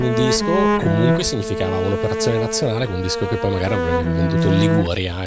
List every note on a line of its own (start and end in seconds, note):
0.00 0.40 A3
0.40 0.80 G#3
0.83 1.21 E3
1.21 2.83 A3
2.83 3.64 A#3
3.64 4.04 B3
4.04 4.85 E3